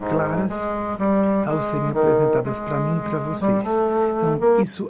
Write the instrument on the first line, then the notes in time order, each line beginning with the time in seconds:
bassoon
0.00 G#2
0.49 G#3
0.98 G3
1.47 G#3
1.93 D#3
2.44 G#3
3.40 G3
3.63 A3
4.40 A#3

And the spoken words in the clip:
claras ao serem apresentadas para mim e para vocês. Então, isso